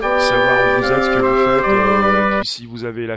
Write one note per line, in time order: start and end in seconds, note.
0.00 0.82 B3
0.00 2.43 G4
0.00 1.22 D5
0.00 0.82 G5
0.82 1.63 C4
0.82 1.22 F5
1.22 2.02 C5
1.22 1.62 E5
1.62 2.43 G3
1.62 2.43 D5
2.02 2.43 B4